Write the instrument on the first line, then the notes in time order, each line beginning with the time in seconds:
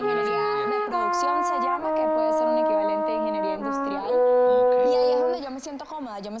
trombone
0.00 G#4
0.91 F4
1.81 D#4
3.59 C#4
4.04 B3